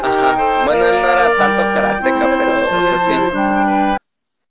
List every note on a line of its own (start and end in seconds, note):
0.00 0.68 D#4
0.00 0.33 G4
0.00 0.36 A#4
0.00 0.67 G5
0.36 0.69 A4
0.36 0.70 C5
0.68 1.34 A#3
0.68 2.00 A#4
0.68 2.02 D5
0.68 1.34 F5
1.36 2.00 G3
1.36 2.64 G5
2.00 2.66 C4
2.00 2.66 E4
2.00 3.66 C5
2.64 3.32 F3
2.64 3.01 F4
2.64 3.30 A5
3.02 3.31 E4
3.31 3.98 G3
3.31 3.97 D4
3.31 3.98 G5
3.66 3.98 B4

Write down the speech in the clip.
Ajá. Bueno, él no era tanto karateca, la pero, o sea, sí. de Bruce.